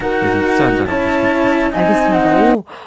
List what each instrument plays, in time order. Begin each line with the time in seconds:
0.00 cello D#4 F#4, horn A#4, flute F#5
0.85 cello C#4 E4, horn C#5, flute A5
1.70 cello C4 D#4, horn D#5, flute G#5
2.12 flute F#5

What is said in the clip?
에좀 투자한다라고 보시면 좋겠습니다. 알겠습니다. 오,